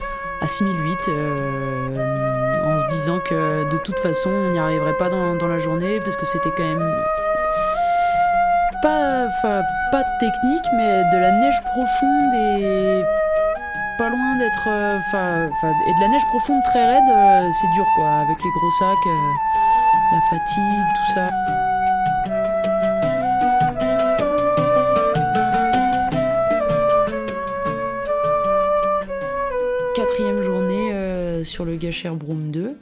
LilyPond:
\new Staff \with { instrumentName = "flute" } { \time 4/4 \tempo 4 = 62 cis''2 dis''4 cis''4 | c''2 cis''4 dis''4 | f''4 fis''2 f''4 | fis''4 dis''4 gis''2 |
a''4 fis''8 g''8 a''4 b''4 | a''4 gis''4 fis''4 e''4 | fis''8 e''8 d''4 fis''4 e''8 d''8 | cis''4 d''4 cis''8 b'4. | }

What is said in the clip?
à 6008 euh, en se disant que de toute façon on n'y arriverait pas dans, la journée parce que c'était quand même pas, pas technique mais de la neige profonde et pas loin d'être euh, et de la neige profonde très raide euh, c'est dur quoi avec les gros sacs la fatigue tout ça quatrième journée euh, sur le Gachère Broom 2.